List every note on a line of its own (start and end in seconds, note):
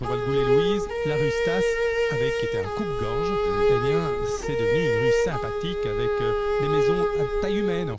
0.03 0.89 G#4
0.89 2.64 A#4
2.64 4.40 G#4
4.42 5.31 A#4
5.31 7.94 G#4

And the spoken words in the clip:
on voit le Goulet Louise, la rue Stas, avec qui était un coupe-gorge, eh bien, c'est devenu une rue sympathique avec euh, des maisons à taille humaine en